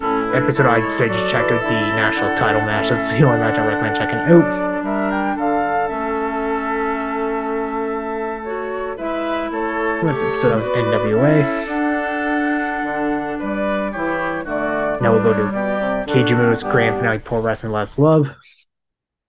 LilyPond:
<<
  \new Staff \with { instrumentName = "flute" } { \time 4/4 \tempo 4 = 112 a'8 b'8 cis''4 d''4 e''4 | fis''4 e''4 fis''2 | d''4 e''8 g''8 f''4 e''4~ | e''2.~ e''8. cis''16~ |
cis''8. e''4 cis''4 a'4 d''16~ | d''8. e''4 fis''2~ fis''16~ | fis''4 d''4 cis''4 d''4 | b'8 cis''8 d''4 a'4 g'4 | }
  \new Staff \with { instrumentName = "oboe" } { \time 4/4 e'4 a'2.~ | a'1~ | a'4 ais'4 a'2~ | a'1~ |
a'8. b'4 a'4 cis''4 b'16~ | b'8. a'2.~ a'16~ | a'4 b'4 g'4 fis'4 | d'4 g'4 fis'4 d'4 | }
  \new Staff \with { instrumentName = "clarinet" } { \time 4/4 cis'8 d'8 e'4 fis'4 e'4~ | e'8 d'8 cis'4 d'2~ | d'2. cis'4~ | cis'2.~ cis'8. fis'16~ |
fis'8. e'2 g'4 fis'16~ | fis'8. e'4 d'2~ d'16~ | d'2 e'4 a4 | g2 d'8 c'8 b4 | }
  \new Staff \with { instrumentName = "bassoon" } { \time 4/4 a,4 a8 gis8 fis8 e8 d8 cis8 | d4 a,4 d2 | fis4 g4 d4 a4~ | a1~ |
a8. gis4 a2 b16~ | b8. cis'4 d'2~ d'16 | d4 g4 e4 d4 | g4 b,8 c8 d4 g,4 | }
>>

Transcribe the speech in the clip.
episode, I'd say just check out the national title match. That's the only match I recommend checking out. So that was NWA. Now we'll go to Keiji Muto's grand finale, Poor Wrestling Last Love.